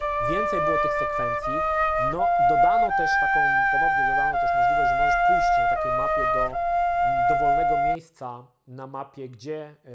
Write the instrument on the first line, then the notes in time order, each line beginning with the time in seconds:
flute
0.00 D5
1.41 D#5
2.17 F5
2.88 G5
4.32 F5
5.75 D#5
6.51 F5